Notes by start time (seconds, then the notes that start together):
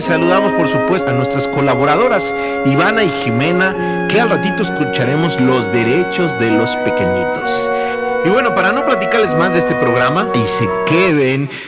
0.00 C4 D#4 G#4 D#5
0.92 C#4 F5
3.72 F3 G#5
4.63 F#3 A#4 F#5
6.48 B3 D#4 B4
7.40 A#3 F#4 C#5
7.88 B4
8.33 C#5
8.79 E5
9.24 B3 B4 D#5
10.16 F#3 A#4 C#5
10.65 E4